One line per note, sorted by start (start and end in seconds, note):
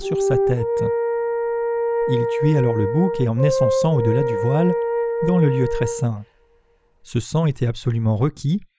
0.00 0.56 G4
0.56 3.34 A#4
3.36 3.89 C5
3.89 6.11 A#4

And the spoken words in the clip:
sur sa tête. Il tuait alors le bouc et emmenait son sang au-delà du voile, dans le lieu très saint. Ce sang était absolument requis